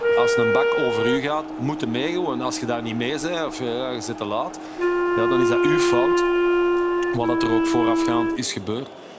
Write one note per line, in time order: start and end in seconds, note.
0.00 1.19 A#4
1.19 4.78 D#4
4.78 7.18 F4
7.19 8.37 E4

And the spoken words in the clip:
Als een bak over u gaat, moet je mee. Als je daar niet mee bent of ja, je zit te laat, ja, dan is dat uw fout. Wat dat er ook voorafgaand is gebeurd.